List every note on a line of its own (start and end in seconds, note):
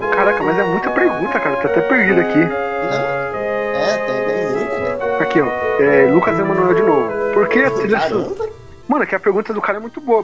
0.00 0.41 G#3
0.00 0.40 F4
0.00 0.40 B4
0.00 0.41 G#5
0.40 0.82 F#3
0.40 1.24 F#4
0.40 0.80 A#4
0.40 0.82 A#5
0.80 1.24 B3
0.80 1.22 D#5
0.80 1.65 G#5
1.24 1.65 C#4
1.24 1.66 F4
1.24 2.08 C#5
1.65 2.07 A#3
1.65 2.07 A#4
1.65 2.49 F#5
2.07 2.48 C4
2.07 4.99 G#4
2.07 2.49 D#5
2.48 2.89 C#4
2.48 3.31 C#5
2.48 3.32 F5
2.89 3.31 C#3
3.31 4.58 G#3
3.31 4.56 C5
3.31 4.54 D#5
4.54 4.78 C#4
4.54 5.41 C#5
4.54 4.95 E5
4.79 5.00 B3
4.99 5.41 A#3
4.99 5.81 F#4
4.99 5.41 F#5
5.41 5.61 B3
5.41 6.22 B4
5.41 5.83 D#5
5.61 5.82 A3
5.81 6.03 G#3
5.81 6.23 B3
5.81 6.43 E5
6.03 6.24 F#3
6.22 6.67 E3
6.22 7.90 E4
6.22 6.43 A4
6.43 6.65 G#4
6.43 6.64 D5
6.65 7.09 A3
6.65 7.05 A4
6.65 7.08 C#5
7.05 7.47 G#3
7.05 7.68 B4
7.05 7.48 B4
7.47 7.89 A3
7.47 7.89 C#5
7.70 7.91 A4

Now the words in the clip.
Caraca, mas é muita pergunta, cara. Tô até perdido aqui. Não, é, tem, tem muita, cara. Aqui, ó. É, Lucas Emanuel de novo. Por que a trilha sonora. Mano, que a pergunta do cara é muito boa.